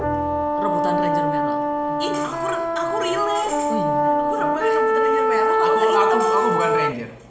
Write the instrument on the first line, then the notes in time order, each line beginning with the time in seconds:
trombone
0.00 D4
2.30 E4
3.46 D4
4.60 A4